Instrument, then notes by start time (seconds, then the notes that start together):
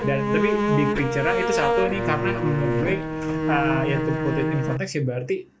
cello
0.00 G#3
0.98 A#3
1.90 A#2
2.88 D#3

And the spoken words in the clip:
Dan tapi big picture-nya itu satu nih karena menurut gue eh, ya to put it in context ya berarti